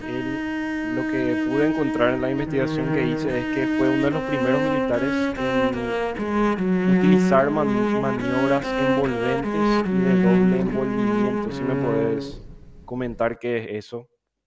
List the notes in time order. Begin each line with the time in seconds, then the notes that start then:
0.00 D#4
2.47 D#3
3.30 D#4
4.11 C4
4.94 C#4
5.35 C4
5.73 A#3
6.18 G#3
6.57 F#3
7.37 G#3
8.20 C#4
8.63 C4
9.06 A#3
9.43 G#3
9.84 F#3
10.71 G#3
11.48 C#3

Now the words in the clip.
Él, lo que pude encontrar en la investigación que hice es que fue uno de los primeros militares en utilizar maniobras envolventes y de doble envolvimiento. Si me puedes comentar qué es eso,